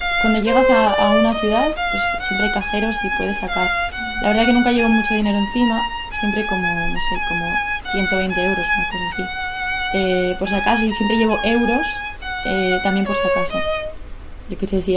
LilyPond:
\new Staff \with { instrumentName = "violin" } { \time 4/4 \tempo 4 = 138 f''4 c''4 d''4 dis''4 | f''4 fis''4 gis''2 | f''4 fis''2 gis''4 | ais''2 gis''2 |
ais''8 gis''4. fis''4 gis''4~ | gis''8 ais''8 fis''2. | gis''4 ais''4 gis''2 | fis''2 cis''4 dis''4 | }